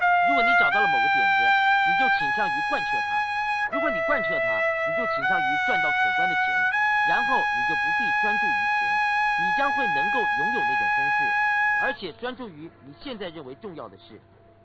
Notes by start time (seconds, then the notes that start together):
0.00 F5
0.71 G5
2.18 G#5
3.71 E5
5.21 F#5
6.71 G#5